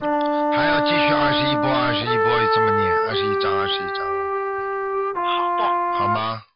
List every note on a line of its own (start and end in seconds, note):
0.00 2.05 D4
2.05 3.08 A4
3.10 5.14 G4
5.14 6.18 F4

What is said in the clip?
还要继续二十一波，二十一波这么念，二十一张，二十一张，好的，好吗？